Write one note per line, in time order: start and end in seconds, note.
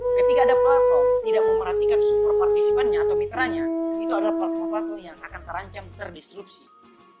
0.00 1.23 B4
1.23 1.63 A4
1.63 3.30 G#4
3.34 5.01 E4